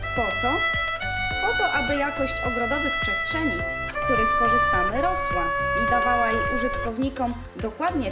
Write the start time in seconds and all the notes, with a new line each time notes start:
0.02 E5
0.99 F#5
1.96 E5
3.93 D5
4.94 C#5